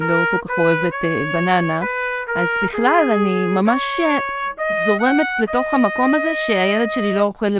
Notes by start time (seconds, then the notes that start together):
0.00 A#4
0.48 B4
0.91 C#5
1.81 B4
2.27 A#4
2.73 G#4
3.65 C#5
4.57 D#5
4.99 F#5
5.46 D#5